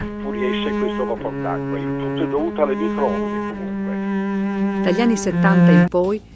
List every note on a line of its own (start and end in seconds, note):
0.00 1.18 G#3
1.19 2.36 C#3
2.36 3.53 G#3
3.53 5.29 G3
5.32 5.88 F3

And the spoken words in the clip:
fuoriesce questo vapor d'acqua. Il tutto è dovuto alle microonde comunque. Dagli anni 70 in poi